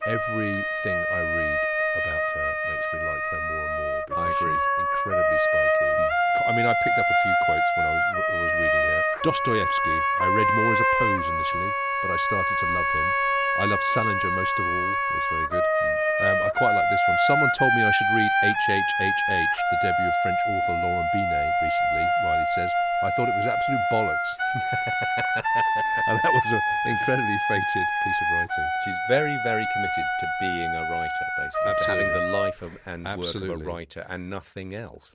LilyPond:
\new Staff \with { instrumentName = "trumpet" } { \time 4/4 \tempo 4 = 59 dis''1 | cis''4 dis''4 f''2 | dis''4 cis''4 c''4 cis''4~ | cis''2.~ cis''16 dis''8.~ |
dis''16 f''4 g''4 gis''4 f''8.~ | f''1 | fis''4 a''4 gis''2 | fis''2. dis''4 | }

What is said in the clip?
Everything I read about her makes me like her more and more because I agree. she's incredibly spiky. Mm. I mean, I picked up a few quotes when I was was reading her. Dostoevsky, I read more as a pose initially, but I started to love him. I love Salinger most of all. It was very good. Um, I quite like this one. Someone told me I should read HHHH, the debut of French author Laurent Binet recently, Riley says. I thought it was absolute bollocks. and that was an incredibly fated piece of writing. She's very, very committed to being a writer, basically, to Absolutely. having the life of, and work of a writer and nothing else.